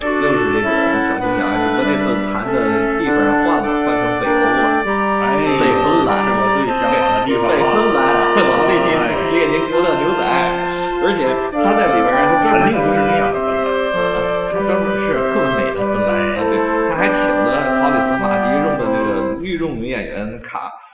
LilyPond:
<<
  \new Staff \with { instrumentName = "flute" } { \time 4/4 \tempo 4 = 99 d''4 e''8 fis''4. e''4~ | e''4 fis''2 g''4 | ais''4 a''4 ais''4 a''4 | ais''1 |
a''2. f''4 | g''4 f''4 e''8 d''4.~ | d''4 e''4 d''4 c''4 | d''4 e''4 d''4 c''4 | }
  \new Staff \with { instrumentName = "oboe" } { \time 4/4 a'2 b'2 | a'2 d''2~ | d''4 dis''4 d''4 dis''4 | d''2. c''4~ |
c''2. d''4~ | d''4 b'4 c''2 | b'4 c''4 b'4 a'4 | g'1 | }
  \new Staff \with { instrumentName = "clarinet" } { \time 4/4 fis'4 e'4 d'2 | cis'4 d'4 a'4 d'4 | g'2. c''4 | f'2. g'4 |
f'2~ f'8 g'8 a'4 | d'4 g'2 a'4 | g'2~ g'8 f'8 e'4 | d'4 c'4 b4 e'4 | }
  \new Staff \with { instrumentName = "bassoon" } { \time 4/4 d'4 cis'4 b8 a8 g4 | a4 d4 d'4 ais8 a8 | g4 c'4 g4 c'4 | ais2. e'4 |
f'4 f4 f'8 e'8 d'8 c'8 | b8 a8 g4 c'4 f4 | g4 c'4 g4 a4 | b4 c'4 g4 c4 | }
>>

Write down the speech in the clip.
又是这种小情小爱，只不过这次谈的地方换了，换成北欧了。哎，在芬兰是我最向往的地方。在芬兰， 我们那期列宁格勒牛仔，而且他在里边还专门肯定不是那样的芬兰。啊，还专门是特别美的芬兰啊！对，他还请的考里斯马吉用的那个御用女演员卡